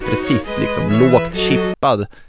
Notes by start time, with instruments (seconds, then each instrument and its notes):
0.00 cello B3, viola D#4, violin F#4 B4
0.22 cello A#3, violin C#5
0.42 cello G#3, viola G#4, violin B4 D#5
0.87 cello E3, violin C#5 E5
1.08 violin B4
1.32 cello F#3, viola F#4, violin A4 D#5